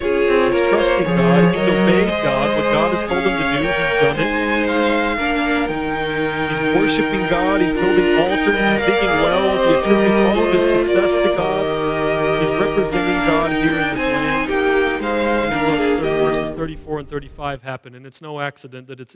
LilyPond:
<<
  \new Staff \with { instrumentName = "violin" } { \time 4/4 \tempo 4 = 116 cis''2. dis''4~ | dis''2 f''4 g''4 | gis''4 f''2 g''4~ | g''2. ais''4 |
g''4 f''4 dis''2~ | dis''4 d''4 dis''2~ | dis''4 f''4 g''4 gis''4 | g''4 f''2 dis''4 | }
  \new Staff \with { instrumentName = "violin" } { \time 4/4 gis'4 ais'8 c''8 cis''2 | c''2 cis''2 | c''2 ais'2~ | ais'1~ |
ais'8 dis''8 d''4. c''8 ais'4 | c''4 ais'2.~ | ais'2. c''4 | g'4 c''4 ais'8 gis'8 g'4 | }
  \new Staff \with { instrumentName = "viola" } { \time 4/4 f'2 gis'4 ais'4 | gis'2. ais'4 | dis'2 d'4 dis'4~ | dis'2. f'4 |
dis'8 ais'4 gis'8 g'2 | f'2 g'2~ | g'4 d'4 dis'2~ | dis'2 d'4 ais4 | }
  \new Staff \with { instrumentName = "cello" } { \time 4/4 cis'8 c'8 ais4 f4 fis4 | gis2 cis'4 ais4 | gis2 ais4 dis4~ | dis2 dis'4 d'4 |
dis'8 g8 ais4 c'4 g4 | a4 ais4 dis2~ | dis4 ais4 dis'8 d'8 c'4 | ais4 gis4 ais4 dis4 | }
>>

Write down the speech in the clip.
He's trusting God. He's obeyed God. What God has told him to do, he's done it. He's worshiping God. He's building altars. He's digging wells. He attributes all of his success to God. He's representing God here in this land. And then look, thir- verses 34 and 35 happen, and it's no accident that it's